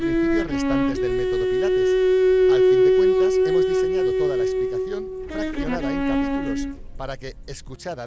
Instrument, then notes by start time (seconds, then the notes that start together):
viola
0.00 E4
0.48 C#4
0.95 F#4
5.29 D#4
5.54 C#4
5.66 B3
5.80 C#4